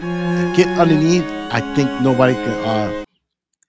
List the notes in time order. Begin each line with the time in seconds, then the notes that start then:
0.00 F3 F4 C#5 G#5
0.51 F#3
0.97 G#3 D#4 F#5
1.52 C#4
2.04 D#4 C5